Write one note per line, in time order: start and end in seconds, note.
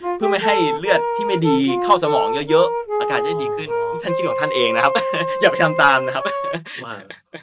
0.00 0.19 F4
0.19 0.39 G4
0.40 0.81 A4
0.84 1.41 A#4
1.41 1.62 A4
1.62 2.02 F4
2.02 2.42 A4
2.46 2.85 A#4
2.85 3.65 G#4
3.65 4.05 A#4
4.05 6.17 C5
6.17 6.56 C#5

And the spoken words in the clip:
เพื่อไม่ให้เลือดที่ไม่ดีเข้าสมองเยอะๆอาการจะได้ดีขึ้นนี่ท่านคิดของท่านเองนะครับอย่าไปทำตามนะครับว่า